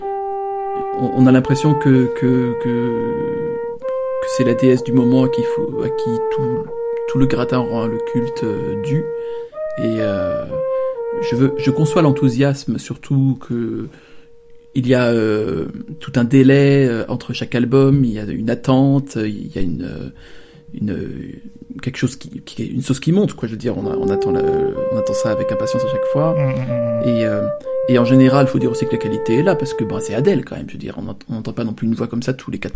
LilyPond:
\new Staff \with { instrumentName = "horn" } { \time 4/4 \tempo 4 = 63 g'4. a'8 ais'2 | c''4 ais'4 a'4 ais'4~ | ais'2 dis''8 d''8 c''8 ais'8 | a'4 ais'2.~ |
ais'1~ | ais'1~ | ais'4 g'4 c''2 | d''4 c''4 a'2 | }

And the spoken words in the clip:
On, a l'impression que c'est la déesse du moment à qui, tout, tout le gratin rend le culte dû. Et je, veux, je conçois l'enthousiasme, surtout que il y a euh, tout un délai euh, entre chaque album, il y a une attente, il y a une, euh, une quelque chose qui, qui une sauce qui monte quoi. Je veux dire, on, a, on attend la, on attend ça avec impatience à chaque fois. Mm, mm, mm. Et, euh, et en général, il faut dire aussi que la qualité est là, parce que ben, c'est Adèle quand même. Je veux dire, on n'entend pas non plus une voix comme ça tous les quatre